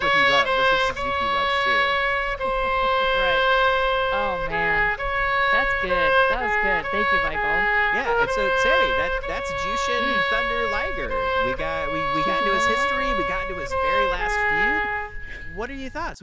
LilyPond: \new Staff \with { instrumentName = "oboe" } { \time 4/4 \tempo 4 = 127 cis''4 c''4 cis''2~ | cis''4 c''2.~ | c''4. gis'4 cis''4.~ | cis''8 c''4 gis'4 cis''4 gis'8~ |
gis'4 ais'8 c''2 cis''8~ | cis''2.~ cis''8 c''8~ | c''8 cis''2.~ cis''8~ | cis''4 c''4 gis'2 | }